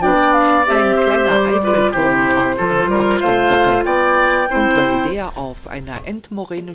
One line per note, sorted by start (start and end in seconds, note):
0.00 0.67 B3
0.00 0.64 D4
0.00 0.96 D5
0.00 0.32 G5
0.32 0.64 F5
0.65 1.29 C4
0.65 1.61 G4
0.65 1.29 E5
0.96 1.60 C5
1.29 1.93 G3
1.29 1.93 D5
1.62 1.94 F4
1.62 1.91 B4
1.91 2.57 C3
1.91 2.57 E4
1.91 2.55 G4
1.91 3.20 C5
2.57 2.88 F3
2.57 4.48 F4
2.57 2.89 A4
2.88 3.20 G3
2.88 3.20 A#4
3.20 3.85 A3
3.20 3.84 C5
3.20 3.83 F5
3.84 4.48 B3
3.84 4.49 D5
3.84 5.12 G5
4.49 5.13 C4
4.49 5.13 E4
4.49 5.13 C5